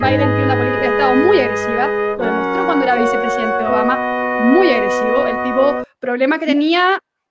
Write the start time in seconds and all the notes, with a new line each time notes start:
0.00 G#2 G#4 B4 D#5
0.75 G#3
2.18 F#3 C#4 A#4 F#5
2.90 A#3 F#4 C#5
3.64 B3 B4 D#5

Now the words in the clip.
Biden tiene una política de Estado muy agresiva, lo demostró cuando era vicepresidente Obama, muy agresivo. El tipo problema que tenía